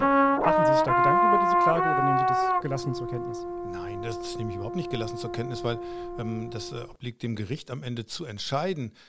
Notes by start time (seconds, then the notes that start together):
0.00 C#4
0.44 D#4
0.87 F4
1.75 F#4
2.61 F4